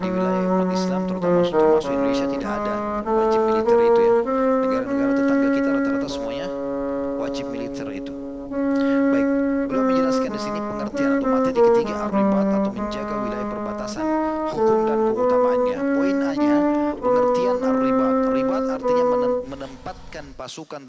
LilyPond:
\new Staff \with { instrumentName = "bassoon" } { \time 4/4 \tempo 4 = 99 fis2 f8 dis8 cis4 | gis4 a4 ais4 c'4 | cis'2 cis2~ | cis2 cis'2 |
c'4 gis4 cis'8 c'8 ais8 gis8 | g4 gis2 dis'4 | a4 b4 cis'4 d'4 | b4 c'2 b4 | }